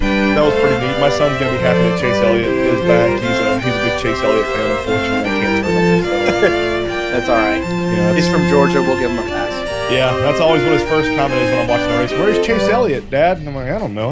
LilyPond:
<<
  \new Staff \with { instrumentName = "violin" } { \time 4/4 \tempo 4 = 149 g''4 f''2 e''4 | d''2 c''2 | f''4 g''4 e''2 | f''4 g''4 a''4 f''4~ |
f''4 g''2 a''4~ | a''1 | ais''4 dis''4 f''4 g''4 | gis''4 g''8 f''8 dis''4 d''4 | }
  \new Staff \with { instrumentName = "violin" } { \time 4/4 b'4 c''4 d''4. c''8~ | c''4 b'4 g'4 a'8 ais'8 | c''4 d''4 c''2~ | c''4 ais'4 a'4 d''4~ |
d''2 c''2~ | c''2. d''4~ | d''4 c''4 ais'2 | c''4 d''4 g'8 a'8 b'4 | }
  \new Staff \with { instrumentName = "viola" } { \time 4/4 d'4 a'4 g'4. a'16 ais'16 | a'4 g'8 f'8 e'4 f'4 | c'4 g'2. | c'4 d'8 e'8 f'2~ |
f'2 e'4 f'4~ | f'1 | g'2 f'4 dis'4~ | dis'4 d'4 dis'8 f'8 g'4 | }
  \new Staff \with { instrumentName = "cello" } { \time 4/4 g4 a4 b4 c'4 | f4 g4 c4 f8 g8 | a4 b4 c'4 ais4 | a4 g4 f4 ais4 |
a4 ais4 c'4 f4~ | f2 f'8 e'8 d'8 c'8 | ais4 c'4 d'4 dis'4 | c'4 b4 c'4 g4 | }
>>